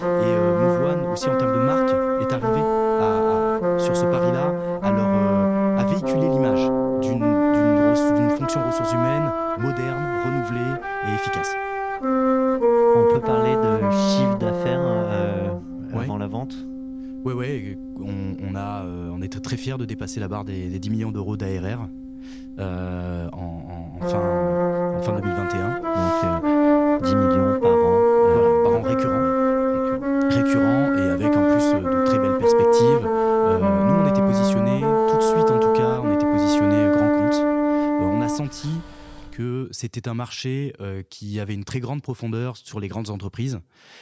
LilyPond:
\new Staff \with { instrumentName = "bassoon" } { \time 4/4 \tempo 4 = 50 f4 c'4 a4 f4 | g4 c4 d'4 e'4 | f'4 g'4 c'8 ais8 a8 g8 | f4 c'2.~ |
c'1 | f4 f'8 e'8 d'8 c'8 ais4 | c'4 cis'4 d'8 c'8 ais8 a8 | g4 a4 d'2 | }